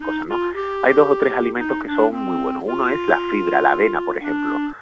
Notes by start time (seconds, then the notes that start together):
0.00 D#4
0.27 F4
0.53 G4
1.56 D#4
1.85 D4
2.10 C4
2.65 F4
4.20 D4